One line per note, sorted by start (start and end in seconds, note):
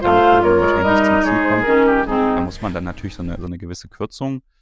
0.00 0.42 A3
0.00 0.82 F4
0.00 0.41 C5
0.00 0.42 F5
0.42 0.61 A#3
0.42 1.24 A#4
0.42 0.82 C#5
0.61 0.82 G#3
0.82 1.23 G3
0.82 1.64 D#4
0.82 1.23 D#5
1.23 1.65 G#3
1.23 1.86 G#4
1.23 1.43 C#5
1.43 1.61 C5
1.61 2.06 D#3
1.61 2.06 C#4
1.61 2.02 A#4
1.86 2.06 G4
2.06 2.47 G#2
2.06 2.48 C4
2.06 2.47 D#4
2.06 2.47 G#4